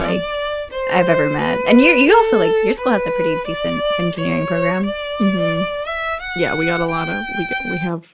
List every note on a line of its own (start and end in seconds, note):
0.00 0.69 D5
0.71 1.39 C5
1.39 2.06 B4
2.06 2.75 A4
2.77 3.44 B4
3.44 4.13 D5
4.17 4.83 C#5
4.83 5.85 D5
5.85 6.19 E5
6.19 6.87 F#5
6.87 7.89 G5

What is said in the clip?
like I've ever met. And you you also like your school has a pretty decent engineering program. hmm Yeah, we got a lot of we get, we have